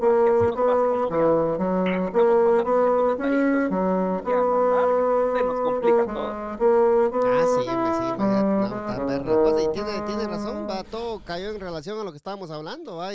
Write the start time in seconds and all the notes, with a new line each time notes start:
0.00 A#3
0.54 B3
1.09 E3
1.58 F#3
2.12 A#3
2.63 B3
3.18 C#4
3.70 F#3
4.24 B3
5.81 A#3
6.05 G#3
6.58 A#3
7.10 B3
7.66 E4
8.18 G3
8.68 G#3
8.94 C#3
9.25 D#3
9.74 G#3